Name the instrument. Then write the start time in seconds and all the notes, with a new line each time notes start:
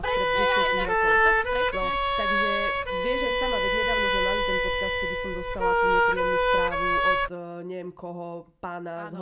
oboe
0.04 B4
0.88 A4
1.44 B4
1.72 C#5
2.85 B4
5.59 A#4
6.15 B4
6.71 C#5